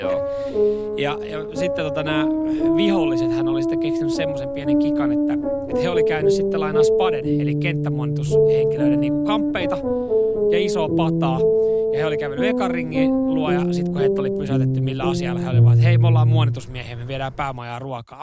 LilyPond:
\new Staff \with { instrumentName = "tuba" } { \time 4/4 \tempo 4 = 116 cis'4 gis2 cis'4 | dis'4 e'2. | cis'4 d'4. cis'8 b8 a8 | g4 a4 d2 |
a4 d'4. cis'8 b8 a8 | gis4 e4 a2 | b4 c'4 f4 g4 | c4 f4 ais,2 | }